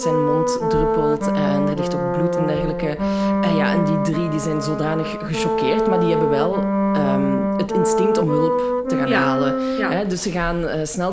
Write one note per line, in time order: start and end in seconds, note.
0.00 0.59 B3
0.59 1.18 A3
1.19 1.75 G3
1.75 2.93 F3
2.97 4.11 G3
4.11 5.29 G#3
5.32 6.49 A3
6.51 7.67 G3
7.67 8.25 A3
8.25 8.83 B3
8.83 10.01 C4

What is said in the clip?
zijn mond druppelt. En er ligt ook bloed en dergelijke. En, ja, en die drie die zijn zodanig gechoqueerd, maar die hebben wel um, het instinct om hulp te gaan halen. Ja. dus ze gaan uh, snel